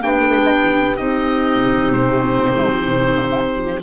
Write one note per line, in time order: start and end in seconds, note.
0.00 0.98 B3
0.00 0.97 D4
0.00 3.80 G4
0.00 0.96 G5
0.96 3.80 C4
0.96 3.80 D#4
0.96 1.92 D#5
1.92 3.80 C5